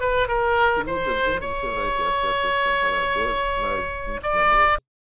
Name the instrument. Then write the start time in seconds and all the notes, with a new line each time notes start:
oboe
0.00 B4
0.27 A#4
0.86 C5
1.40 C#5
4.22 D5